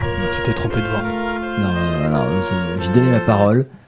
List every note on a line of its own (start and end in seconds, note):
0.00 0.70 A#3
0.00 3.47 F4
0.00 0.67 A#4
0.00 0.71 C#5
0.69 2.09 A3
0.69 1.03 C5
0.69 1.72 F5
1.03 1.38 A#4
1.42 2.11 C5
1.72 2.07 D#5
2.09 2.77 A#3
2.09 2.77 A#4
2.09 2.77 C#5
2.77 3.47 F3
2.77 3.47 A4
2.77 3.47 C5